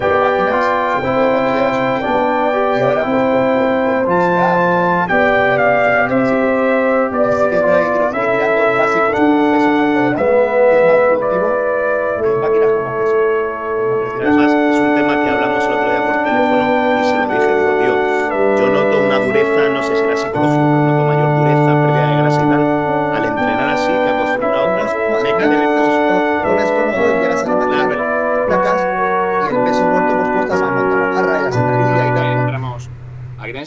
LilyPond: <<
  \new Staff \with { instrumentName = "trumpet" } { \time 4/4 \tempo 4 = 59 g''1 | a''4 g''8 f''8 e''4 d''4 | e''4 fis''4 e''4 d''4 | cis''2 fis''2 |
g''4 fis''4 e''2 | fis''2. g''4 | e''4 fis''4 e''4 d''4 | cis''4 b'4 ais'4 b'4 | }
  \new Staff \with { instrumentName = "horn" } { \time 4/4 d''4 c''4 d''4 c''4~ | c''4 d''4 c''4 d''4 | a'2 b'2 | a'1 |
b'4 fis'4 b'4 a'4~ | a'2. b'4~ | b'8 a'4. b'8 cis''8 fis'8 b'8~ | b'8 ais'8 fis'2. | }
  \new Staff \with { instrumentName = "trombone" } { \time 4/4 g'8 f'8 e'4 d'8 g'8 e'4 | f'4 g'2~ g'8 f'8 | e'4 d'4 b4 e'4~ | e'2 d'2~ |
d'2. cis'4 | d'1 | e'4 d'4. cis'8 d'8 e'8 | fis'4 d'4 cis'4 d'4 | }
  \new Staff \with { instrumentName = "tuba" } { \time 4/4 b4 c'4 b4 c'4 | f4 b4 c'4 b4 | cis'4 d'4 gis2 | a2 d'4 cis'4 |
b4 a4 g4 a4 | d2 d'8 cis'8 b4 | cis'4 d'4 gis8 ais8 b4 | fis4 b4 fis4 b,4 | }
>>